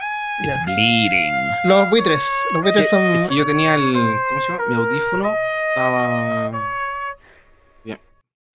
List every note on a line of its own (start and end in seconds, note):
0.00 0.65 G#5
0.66 1.97 F5
1.97 2.62 C#5
2.63 3.28 D#5
3.28 3.94 C#5
3.94 4.58 C5
4.58 5.22 A#4
5.22 6.52 D#5
6.52 7.17 C#5